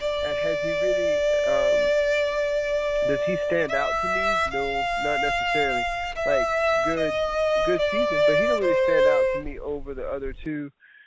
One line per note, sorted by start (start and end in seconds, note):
0.00 3.68 D5
3.68 4.50 E5
4.50 6.15 F5
6.15 6.96 E5
6.96 7.78 D#5
7.78 8.60 D5
8.61 9.43 C5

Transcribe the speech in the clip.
And has he really um does he stand out to me? No, not necessarily. Like good good season, but he don't really stand out to me over the other two.